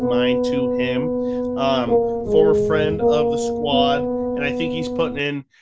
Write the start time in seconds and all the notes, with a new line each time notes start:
0.00 B3
1.88 A#3
2.26 G#3
2.99 A#3
3.70 B3